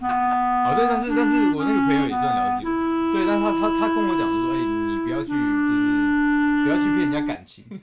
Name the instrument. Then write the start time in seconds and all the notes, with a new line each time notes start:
clarinet
0.00 B3
1.06 D4
1.56 C#4
2.09 B3
2.62 E4
5.27 D4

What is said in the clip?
好对，但是但是我那个朋友也算了解我，对，但他他他跟我讲说，哎、你不要去就是。不要去骗人家感情。